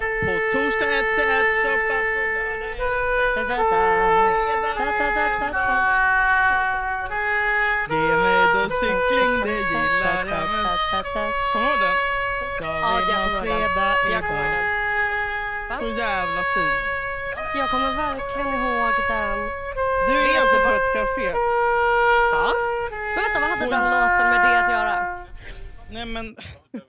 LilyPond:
\new Staff \with { instrumentName = "oboe" } { \time 4/4 \tempo 4 = 76 a'2.~ a'8 b'8~ | b'8 a'4. gis'4 fis'4~ | fis'4 gis'4 ais'4 b'4 | cis''4 dis''4 cis''2 |
dis''4 cis''4 gis'2 | cis''2 dis''4 cis''4~ | cis''4 c''2 ais'4~ | ais'4 gis'4 f'2 | }